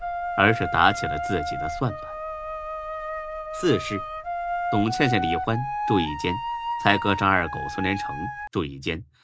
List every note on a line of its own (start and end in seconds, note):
0.00 1.82 F5
1.85 4.24 D#5
4.24 4.84 F5
4.85 5.45 F#5
5.50 6.05 G#5
6.05 7.26 A#5
7.31 8.47 G#5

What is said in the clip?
而是打起了自己的算盘。四是，董倩倩、李欢住一间，才哥张二狗孙连成住一间，